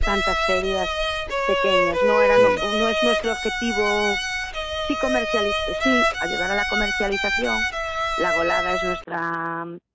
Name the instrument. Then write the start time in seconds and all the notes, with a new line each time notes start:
violin
0.02 E5
0.63 D#5
1.30 C#5
1.92 B4
2.56 D#5
3.23 F#5
4.53 D#5
5.80 E5
6.14 F#5
7.11 G5
7.44 F#5
7.72 E5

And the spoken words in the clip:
tantas ferias pequeñas, no, era, no, mm. no es nuestro objetivo sí, comercializ sí ayudar a la comercialización, la Golada es nuestra,